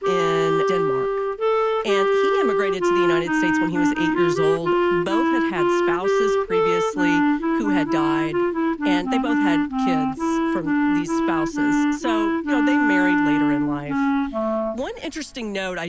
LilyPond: \new Staff \with { instrumentName = "clarinet" } { \time 4/4 \tempo 4 = 130 g'2. a'4 | g'2 f'4 dis'4 | d'8 dis'8 f'8 g'8 f'4 e'4 | f'4 g'4 a'4 d'4 |
e'8 d'8 e'4 f'8 e'8 d'8 c'8 | d'4 c'4 e'4 d'4 | e'4 d'4 e'4 d'4~ | d'2 cis'4 a4 | }